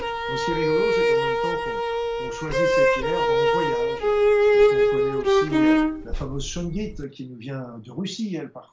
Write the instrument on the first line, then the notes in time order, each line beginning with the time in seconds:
violin
0.00 A#4
2.52 C5
3.01 A#4
3.99 G#4
5.23 G4
5.51 D#4